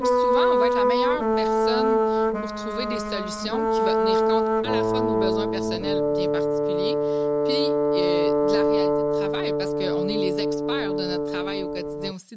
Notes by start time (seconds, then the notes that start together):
0.00 B3
1.19 A3
2.32 G#3
3.49 A3
4.63 A2
5.79 D3